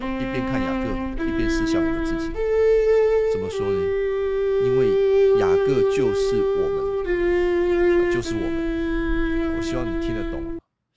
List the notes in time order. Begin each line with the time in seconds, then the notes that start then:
0.00 C4
1.18 E4
2.34 A4
3.52 G4
7.05 F4
8.24 E4